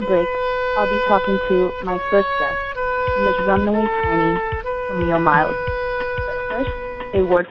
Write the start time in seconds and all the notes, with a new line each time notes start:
0.00 B4
1.86 C#5
2.75 B4
3.72 A4
4.64 B4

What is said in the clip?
break, I'll be talking to my first guest, Miss Runway Tiny, Camille Miles. But first, a word